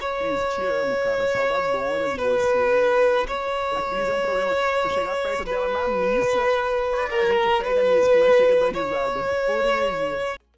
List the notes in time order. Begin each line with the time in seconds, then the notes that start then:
0.00 C#5
2.17 B4
3.27 C#5
5.45 B4
7.10 A#4
7.64 B4
8.73 C#5